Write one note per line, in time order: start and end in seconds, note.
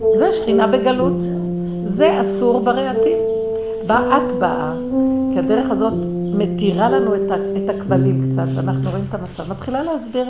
0.00 0.46 A3
0.46 0.95 G3
0.99 1.95 F3
1.95 2.92 G3
2.92 3.90 A3
3.93 4.90 B3
4.90 5.88 C4
5.91 6.87 F3
6.87 7.85 G3
7.87 8.86 C3